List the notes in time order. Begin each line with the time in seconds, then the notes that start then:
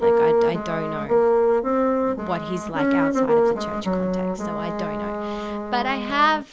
0.00 A#3
0.52 G#3
1.08 A#3
1.62 C4
2.16 G#3
2.74 C#4
3.13 C4
3.27 A#3
3.54 G#3
3.84 F#3
4.37 G#3